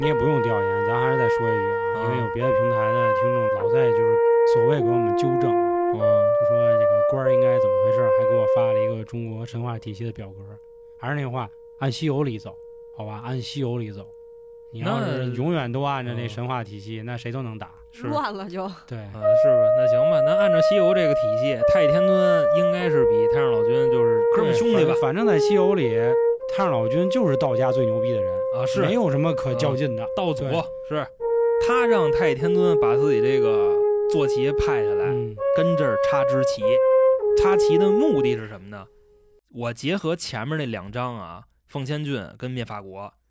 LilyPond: \new Staff \with { instrumentName = "horn" } { \time 4/4 \tempo 4 = 50 ais'2 c''4 ais'4 | f'4 d''4 c''4. ais'8~ | ais'1~ | ais'1 |
dis''2 d''4 ais'4~ | ais'4 gis'8 ais'8 c''2~ | c''2 ais'4 gis'4~ | gis'4. cis''4 c''8 gis'4 | }